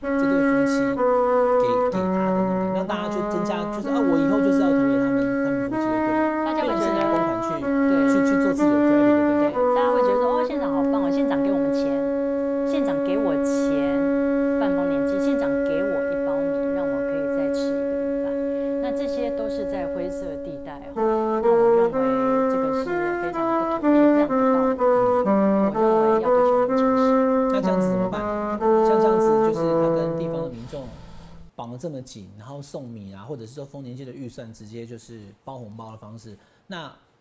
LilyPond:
\new Staff \with { instrumentName = "bassoon" } { \time 4/4 \tempo 4 = 63 cis'4 b4 fis4 gis4 | cis'2 dis'4 e'4 | cis'4 d'4 b4 cis'4~ | cis'1~ |
cis'1~ | cis'2 a8 ais8 c'4 | f'8 e'8 d'8 c'8 b8 g8 a8 b8 | c'4 fis8 gis8 a4 e4 | }